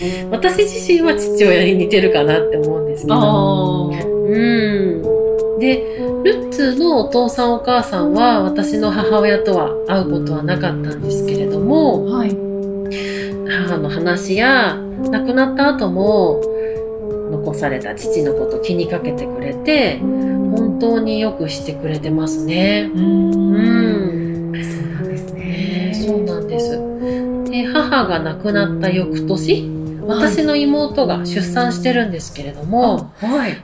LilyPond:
\new Staff \with { instrumentName = "tuba" } { \time 4/4 \tempo 4 = 60 fis4 gis4 a4 d4 | gis4 a4 b4 cis'4 | d'4 a4 d4 g4~ | g2. c'4 |
a4 gis4 a4 b4 | c'4 cis'4 dis'4 e'4 | e4 fis4 gis8 ais8 b4 | fis8 e8 dis4 gis4 f4 | }